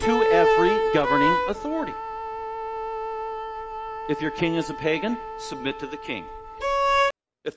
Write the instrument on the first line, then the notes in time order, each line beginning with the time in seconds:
violin
0.01 A4
1.03 B4
1.53 A4
6.60 C#5